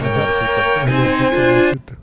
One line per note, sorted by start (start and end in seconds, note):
0.00 0.87 A#3
0.00 0.87 A#4
0.00 0.87 C#5
0.00 0.86 G5
0.86 1.33 C4
0.86 1.31 D#4
0.86 1.74 C5
0.86 1.73 G#5
1.31 1.74 D4
1.31 1.74 F4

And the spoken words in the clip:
anuarcito. Anuarcito, anuarcito.